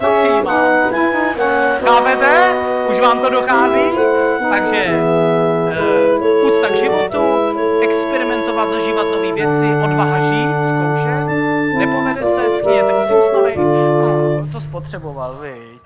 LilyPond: <<
  \new Staff \with { instrumentName = "clarinet" } { \time 4/4 \tempo 4 = 133 e''4 fis''4 gis''4 fis''4 | dis''2.~ dis''8. e''16~ | e''8. fis''2 e''4~ e''16~ | e''8. b'4 cis''4. d''8 e''16~ |
e''8. cis''2.~ cis''16~ | cis''8. fis''2.~ fis''16~ | fis''4 a''2 d''4 | e''2 d''2 | }
  \new Staff \with { instrumentName = "horn" } { \time 4/4 gis'4 b'2 cis''4 | b'2.~ b'8. g'16~ | g'8. c''4 b'8 a'8 gis'4~ gis'16~ | gis'8. b'4 a'2 b'16~ |
b'8. a'2.~ a'16~ | a'1~ | a'2. d''4~ | d''4 cis''4 a'2 | }
  \new Staff \with { instrumentName = "saxophone" } { \time 4/4 cis'4 dis'4 e'8 dis'8 cis'4 | fis'2.~ fis'8. e'16~ | e'4.~ e'16 dis'4 b4~ b16~ | b8. e'2 fis'4 e'16~ |
e'1~ | e'8. d'2.~ d'16~ | d'2 e'4 f'4 | ais'4 a'8 g'8 f'2 | }
  \new Staff \with { instrumentName = "tuba" } { \time 4/4 cis'4 b4 e'4 ais4 | b2.~ b8. c'16~ | c'16 b8 a4 b4 e4~ e16~ | e8. gis4 a4 gis8 fis8 gis16~ |
gis8. a2.~ a16~ | a8. d2.~ d16~ | d4 d'4 c'4 ais8 a8 | g4 a4 d2 | }
>>